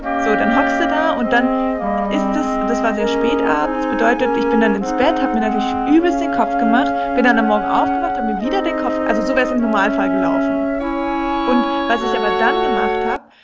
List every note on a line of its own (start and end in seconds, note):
0.00 1.20 A#3
0.00 1.20 C#4
0.00 1.21 G4
0.00 3.58 D#5
1.21 1.81 C4
1.21 1.77 C4
1.21 10.79 G#4
1.77 2.37 G3
1.77 2.06 A#3
2.09 2.99 C4
2.37 2.97 G#3
2.97 3.57 A#3
2.97 3.60 C#4
3.58 4.18 C4
3.58 4.20 D#4
3.58 4.78 G#5
4.18 4.78 A#3
4.18 4.80 C#4
4.79 5.38 C4
4.79 5.38 D#4
4.79 5.99 F#5
5.38 5.95 G#3
5.38 5.98 C4
5.95 8.35 C#4
5.95 7.19 F5
6.02 8.40 C#4
7.19 8.39 F#5
8.39 9.56 C4
8.39 9.56 D#4
8.39 9.59 D#5
9.56 11.96 C#4
9.56 10.76 C#4
9.56 10.79 E5
10.79 11.97 E4
10.79 13.16 C#5
10.79 12.00 G#5
11.97 13.16 A3
11.97 13.16 F#4
11.97 13.16 F#5